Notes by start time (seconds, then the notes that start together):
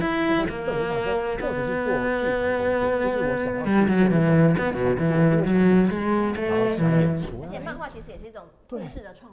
0.00 E4
0.49 A#3
1.40 B3
3.65 G3
3.88 F#3
4.10 E3
4.57 B3
4.73 B2
4.98 E3
5.44 F#3
5.90 G#3
6.36 A3
6.77 E3